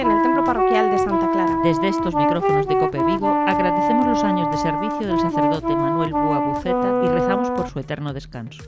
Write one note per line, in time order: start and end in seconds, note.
0.01 0.54 E4
0.54 1.07 F#4
1.07 2.10 E4
2.10 2.37 D4
2.39 2.64 G4
2.64 2.90 F#4
2.93 3.19 E4
3.19 5.04 D4
5.05 5.31 E4
5.31 5.57 D4
5.59 6.09 E4
6.09 6.62 D4
6.63 7.69 B3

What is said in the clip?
en el templo parroquial de Santa Clara. Desde estos micrófonos de Cope Vigo agradecemos los años de servicio del sacerdote Manuel Búa Buceta y rezamos por su eterno descanso.